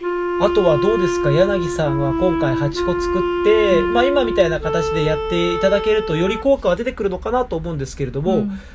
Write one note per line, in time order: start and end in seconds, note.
0.00 1.82 F4
1.82 2.73 E4
2.73 4.57 F4
4.59 6.44 A4